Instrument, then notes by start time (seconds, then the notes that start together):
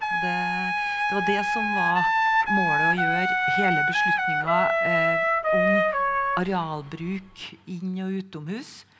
trumpet
0.00 G#5
1.95 A5
2.45 G#5
2.96 F#5
3.93 G#5
4.18 F#5
4.46 E5
5.43 D#5
5.92 C#5